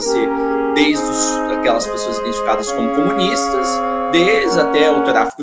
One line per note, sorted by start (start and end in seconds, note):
0.00 0.91 A#3
0.00 0.90 C#4
0.00 0.90 G4
0.00 0.44 A#4
0.46 0.88 G#4
0.88 1.80 C4
0.88 1.79 D#4
0.88 1.78 G#4
0.88 2.65 D#5
1.79 2.66 G#3
1.79 4.44 G#4
1.79 2.64 C5
2.64 3.53 C#4
2.64 5.28 C#5
2.64 4.42 F5
3.53 4.41 C4
4.42 5.30 A#3
4.42 5.30 C#4
4.42 5.30 F#5